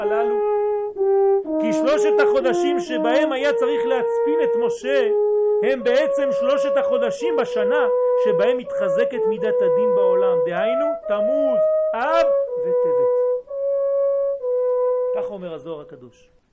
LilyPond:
\new Staff \with { instrumentName = "horn" } { \time 4/4 \tempo 4 = 125 gis'2 g'4 dis'4 | gis'4 f'4 dis'4 ais'4~ | ais'2 gis'2 | cis''2. ais'8 b'8~ |
b'2 cis''4 a'8 b'8~ | b'2 e''4 dis''4~ | dis''4 cis''4 b'2 | cis''2 b'2 | }